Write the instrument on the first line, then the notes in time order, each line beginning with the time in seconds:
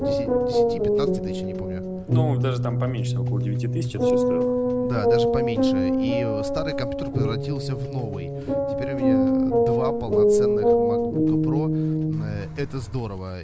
tuba
0.00 C#4
0.28 B3
0.52 A#3
0.78 G#3
1.04 F#3
2.09 B2
3.99 B3
5.02 A#3
5.56 C4
6.07 C#4
7.14 C#3
8.48 C#4
9.00 C4
9.50 A#3
10.10 G#3
10.61 A#3
11.11 D#3